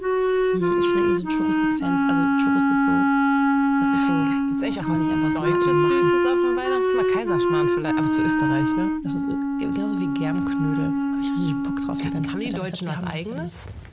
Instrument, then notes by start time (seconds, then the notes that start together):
clarinet
0.00 F#4
0.59 F4
1.22 D#4
1.78 C#4
4.79 D#4
5.41 F4
6.60 F#4
7.23 F4
7.81 D#4
9.00 C#4